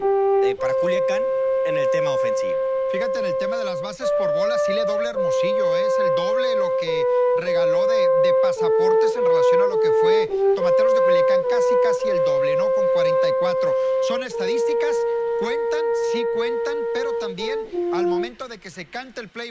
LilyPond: \new Staff \with { instrumentName = "horn" } { \time 4/4 \tempo 4 = 105 g'4 c''2.~ | c''2. d''4~ | d''4 c''2. | b'4 c''2 a'4 |
b'4 a'4 g'8 c''4. | b'4 c''2.~ | c''4 ais'2.~ | ais'2~ ais'8 a'8 f'4 | }